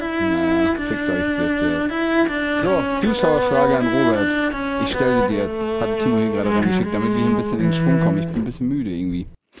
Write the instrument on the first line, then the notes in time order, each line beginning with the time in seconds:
cello
0.00 E4
0.77 D4
1.89 E4
2.28 D4
2.65 C#4
3.05 B3
3.80 E4
4.14 D4
4.52 C#4
4.93 B3
5.30 A3
6.43 G#3
6.64 F#3
6.83 G#3
7.58 E3